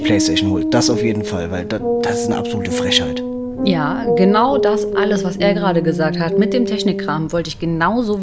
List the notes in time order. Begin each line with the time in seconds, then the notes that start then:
0.00 D#4
0.90 G#3
1.80 A#3
2.67 B3
3.57 C4
4.03 A#3
4.49 G#3
4.92 G3
5.39 F3
6.27 G3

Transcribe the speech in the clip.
PlayStation holt. Das auf jeden Fall, weil das, das ist eine absolute Frechheit. Ja, genau das alles, was er gerade gesagt hat, mit dem Technikkram wollte ich genauso